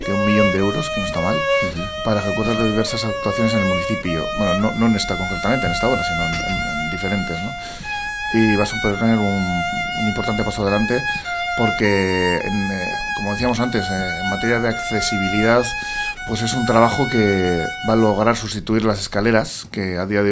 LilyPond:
\new Staff \with { instrumentName = "violin" } { \time 4/4 \tempo 4 = 104 cis''4 dis''4 cis''4 dis''4~ | dis''4 cis''2 dis''4 | f''1~ | f''4. gis''4. fis''8 f''8~ |
f''2~ f''8 gis''4 f''8~ | f''8 ais''4 gis''2 fis''8~ | fis''4. f''4. gis''4 | fis''1 | }